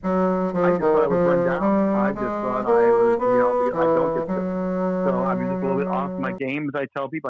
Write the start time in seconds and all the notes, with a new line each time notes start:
0.03 F#3
0.53 F3
0.80 D#3
1.09 F3
1.59 G3
2.14 G#3
2.65 A#3
3.18 B3
3.72 E3
4.27 F#3